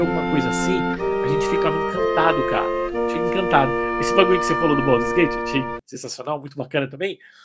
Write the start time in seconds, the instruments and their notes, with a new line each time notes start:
0.00 tuba F3, viola C4, saxophone A4, oboe F5
0.96 tuba G3, viola G4, saxophone A#4, oboe D#5
1.94 tuba A3, viola F4, saxophone C5
2.91 tuba A#3, saxophone A#4, oboe D5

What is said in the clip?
alguma coisa assim, a gente fica encantado, cara. Fica encantado. Esse bagulho que você falou do Baldur's Gate, achei sensacional, muito bacana também.